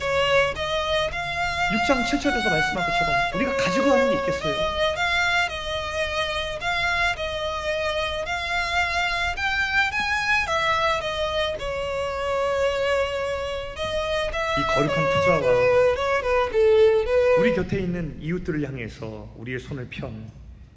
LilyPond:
\new Staff \with { instrumentName = "violin" } { \time 4/4 \tempo 4 = 109 cis''4 dis''4 f''2 | fis''4 f''4 cis''2 | dis''4 f''4 dis''2 | f''4 dis''2 f''4~ |
f''4 g''4 gis''4 e''4 | dis''4 cis''2.~ | cis''4 dis''4 e''4 cis''4 | b'4 cis''8 b'8 a'4 b'4 | }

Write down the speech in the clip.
6장 7절에서 말씀한 것처럼 우리가 가지고 가는 게 있겠어요? 이 거룩한 투자와 우리 곁에 있는 이웃들을 향해서 우리의 손을 편